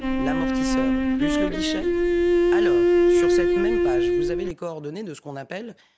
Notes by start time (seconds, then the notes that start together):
0.00 C4
1.20 D4
1.52 D#4
1.81 F4